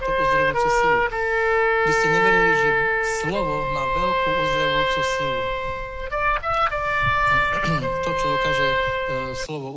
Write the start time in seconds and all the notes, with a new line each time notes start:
0.00 C5
0.54 A#4
1.11 A4
3.34 C5
6.10 D5
6.42 E5
6.70 D5
7.81 C5